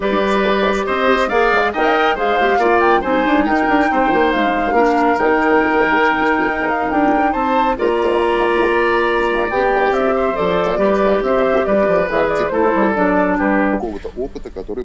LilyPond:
<<
  \new Staff \with { instrumentName = "flute" } { \time 4/4 \tempo 4 = 139 d''2 dis''4 f''4 | g''4 f''4. g''8 gis''4 | g''2 f''2 | g''2.~ g''8 f''8 |
g''4 a''4 ais''2~ | ais''2 g''4 e''4 | d''2 e''4 d''4 | e''8 d''8 c''4 d''4 b'4 | }
  \new Staff \with { instrumentName = "oboe" } { \time 4/4 b'2 c''4 d''4 | dis''4 c''4 d''4 c''4 | ais'4 c''2 ais'4~ | ais'1~ |
ais'4 c''4 d''2~ | d''2.~ d''8 c''8~ | c''4 b'4 c''4 b'4~ | b'4 a'2 g'4 | }
  \new Staff \with { instrumentName = "clarinet" } { \time 4/4 g'2. gis'4 | ais'4 gis'8 g'8 f'4 dis'4~ | dis'2. d'4 | dis'1~ |
dis'2 f'2~ | f'2 g'2 | a'4 g'2. | gis'4 e'4 d'2 | }
  \new Staff \with { instrumentName = "bassoon" } { \time 4/4 g2 c'4 ais8 gis8 | dis'4 gis4 ais4 c'8 d'8 | dis'8 d'8 c'8 ais8 gis4 ais4 | dis2. dis'4 |
d'4 c'4 ais2~ | ais2 b4 c'4 | f4 g4 c'4 g8 f8 | e4 a8 g8 fis4 g4 | }
>>